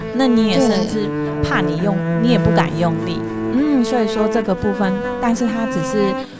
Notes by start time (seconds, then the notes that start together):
0.00 A3
0.89 D3
1.81 E3
2.68 A2
3.58 A3
4.45 B3
5.40 C4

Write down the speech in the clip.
那你也甚至怕你用，你也不敢用力。嗯，所以说这个部分，但是它只是